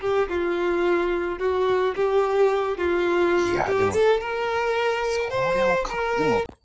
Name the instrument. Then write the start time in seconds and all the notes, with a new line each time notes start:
violin
0.00 G4
0.29 F4
1.39 F#4
1.95 G4
2.77 F4
3.66 G4
3.93 A4
4.20 A#4
5.29 C5
5.89 A#4